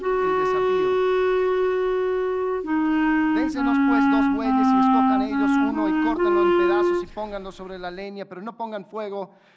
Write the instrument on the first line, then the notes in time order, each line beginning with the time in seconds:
clarinet
0.00 F#4
2.63 D#4
3.51 C#4
4.40 C4
5.27 C#4
5.71 D#4
6.15 F4